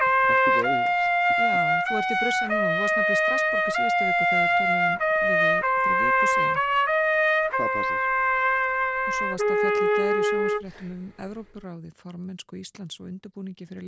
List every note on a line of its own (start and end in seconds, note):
0.00 0.62 C5
0.63 1.85 F5
1.85 2.47 F#5
2.49 3.73 D#5
3.73 4.98 F5
4.99 5.62 D#5
5.62 6.55 C5
6.55 6.86 C#5
6.86 7.49 D#5
7.52 9.38 C5
9.38 10.63 G#4